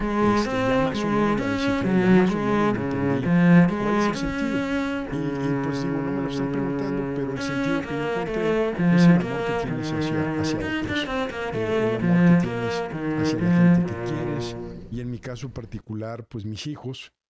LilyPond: \new Staff \with { instrumentName = "cello" } { \time 4/4 \tempo 4 = 130 gis4 c'4 gis4 cis'4 | fis4 gis4 cis4 f4 | gis4 cis'2 cis4~ | cis1 |
cis'4 ais4 a4 f4 | ais4 dis2 dis'8 d'8 | c'8 ais8 a4 f4 ais4 | dis4 f4 ais,2 | }